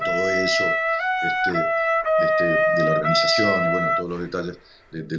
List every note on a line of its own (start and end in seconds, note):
0.00 0.99 E5
0.99 1.50 F#5
1.53 2.04 E5
2.04 3.03 D#5
3.03 4.05 E5